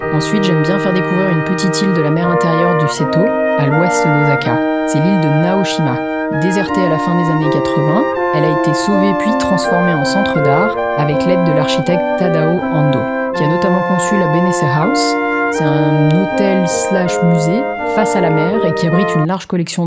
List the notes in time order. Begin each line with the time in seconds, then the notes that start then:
0.00 D#3 G4 A#4 D#5
2.21 A#3 F4 D5
2.96 C4 D#4 D#5
3.66 A#3 D4 F5
4.43 D#4 G5
6.31 G#5
6.66 D4 F4 A#5
7.40 E4 G4 C5
8.14 F4 A5
8.52 E4
8.90 D4 D5
9.26 C4
9.63 A#3 G5
9.99 C4 E4 C5
10.35 A3 F4 F5
10.72 A#3 D5 G5
11.10 C4 E4 C5
11.82 B3 D5
11.90 D4
12.19 G4
12.59 C4 E4 C5
13.32 F3 F4 A5
14.10 F4
14.80 D4 A#4 F5
15.54 D#4 G5
15.91 D4
16.30 C4 C5
16.71 A#3
17.04 G#3 F5
17.77 A#3 D4 A#4
18.13 G#3
18.51 G3 D#4 D#5
18.88 F3 F4 A4